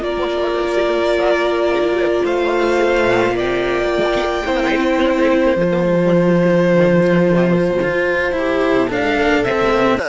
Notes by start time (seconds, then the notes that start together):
0.00 A#3 F4 A#4 D5
2.24 A3 C5 F5
3.31 A#3 D5
3.38 G5
4.45 C4 E4 C5
5.55 F3 F4 A5
7.82 F4
8.32 E4
8.38 G4
8.87 D4 A4 F5
9.44 C4 E5